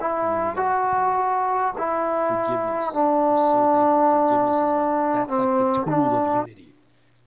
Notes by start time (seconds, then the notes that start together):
0.00 E4
0.56 F#4
1.78 E4
2.93 D4
5.27 C4
5.87 D4